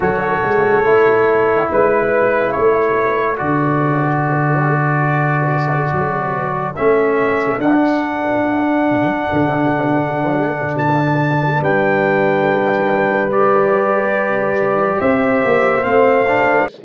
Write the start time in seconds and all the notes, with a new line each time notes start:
0.00 F#3 F#4 A4 C#5
0.42 G#3
0.84 A3 E4
1.71 G#3 B4
2.51 A3 A4 C#5
3.36 D3 F#4 D5
5.92 F#3
6.75 A3 C#4 E5
7.58 D4 F#5
9.32 D3
10.78 A5
11.60 G3 B4 G5
13.30 G4 D5
14.98 C4 C5 E5
15.44 A#3
15.83 A3 C4 F5
16.27 D4